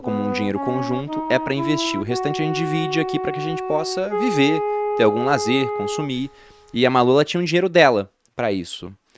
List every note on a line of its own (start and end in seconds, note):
0.00 0.51 B3
0.51 1.02 C#4
1.04 1.53 D#4
1.53 2.04 E4
2.04 4.06 F#4
4.06 6.09 G#4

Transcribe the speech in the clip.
como um dinheiro conjunto, é para investir. O restante a gente divide aqui para que a gente possa viver, ter algum lazer, consumir. E a Malu, tinha um dinheiro dela para isso.